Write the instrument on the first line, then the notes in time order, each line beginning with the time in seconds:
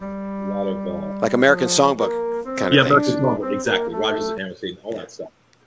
bassoon
0.00 G3
1.46 F3
1.97 A#3
2.44 C4
2.91 D4
3.41 C4
3.65 A#3
3.91 A3